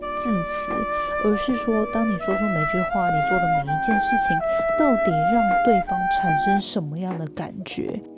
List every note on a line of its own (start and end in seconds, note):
0.01 2.19 D5
2.19 2.89 E5
2.89 3.63 F5
3.67 4.40 G5
4.40 5.10 E5
5.10 5.83 F5
5.86 6.59 G5